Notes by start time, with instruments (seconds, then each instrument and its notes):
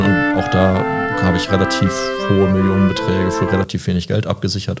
0.00 bassoon D4, clarinet D4, oboe A4, flute F5
0.36 clarinet B3, oboe G#4
0.72 bassoon A3, clarinet C4, oboe A4
1.09 bassoon B3, clarinet D4
1.43 bassoon C4, clarinet E4, oboe G4, flute E5
1.82 clarinet G4, oboe C5
2.17 bassoon G3, flute D5
2.55 clarinet F4, oboe B4
2.92 bassoon A3, clarinet E4, flute C5
3.32 oboe A4
3.45 oboe G4